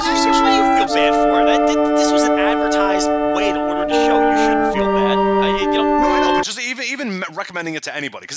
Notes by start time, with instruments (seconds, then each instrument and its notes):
0.00 bassoon C#4, clarinet E4, oboe E5, flute A5
0.44 flute G5
0.86 bassoon D4, clarinet A4, oboe D5, flute F5
1.75 flute F#5
3.86 bassoon A#3, clarinet D4, flute G5
4.32 bassoon A3
4.72 bassoon G3, clarinet G4, flute A#5
5.59 bassoon D4, flute A5
6.00 clarinet F#4, oboe C5